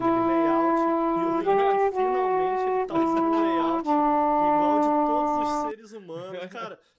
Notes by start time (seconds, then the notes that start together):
0.00 E4
1.43 G4
1.90 F#4
2.87 E4
3.82 D4